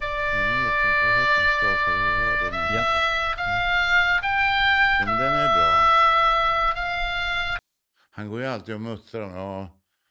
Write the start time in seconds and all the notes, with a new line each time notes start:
0.00 D5
2.51 E5
3.37 F5
4.22 G5
5.06 E5
6.74 F5